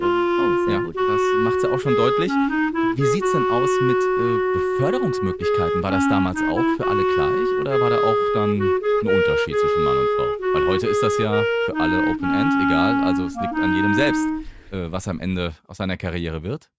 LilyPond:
\new Staff \with { instrumentName = "clarinet" } { \time 4/4 \tempo 4 = 133 f'2 fis'2 | gis'4 cis'8 dis'8 e'8 gis'8 fis'4~ | fis'1 | gis'4 cis'4 dis'8 e'8 fis'4~ |
fis'4 gis'2 fis'8 gis'8 | ais'4 gis'2 fis'4 | gis'4 ais'4 dis'4 cis'4~ | cis'4. ais8 dis'2 | }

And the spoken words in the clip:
Ähm, oh, sehr ja, gut. Das macht ja auch schon deutlich. Wie sieht's denn aus mit äh, Beförderungsmöglichkeiten? War das damals auch für alle gleich oder war da auch dann ein Unterschied zwischen Mann und Frau? Weil heute ist das ja für alle Open End, egal. Also es liegt an jedem selbst, äh, was am Ende aus seiner Karriere wird.